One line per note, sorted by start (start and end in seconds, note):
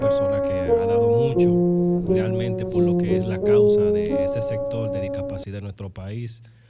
0.00 0.67 C#4
0.67 1.34 A#3
1.34 2.02 F3
2.06 2.73 F#3
2.73 3.07 F3
3.09 3.41 F#3
3.41 4.09 G#3
4.09 5.44 C#4